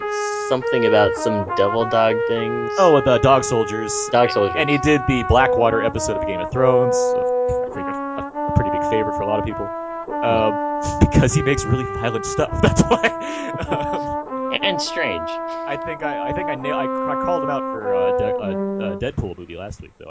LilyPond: \new Staff \with { instrumentName = "trombone" } { \time 4/4 \tempo 4 = 101 gis'4 ais'4 dis'8 f'8 fis'8 ais'8 | gis'2. fis'4~ | fis'4 b8 cis'8 dis'4 b4~ | b4 cis'4 d'2 |
e'4 d'2 g'4~ | g'4 e'2 d'4 | c'8 d'8 e'2 d'4 | c'2 b4 g4 | }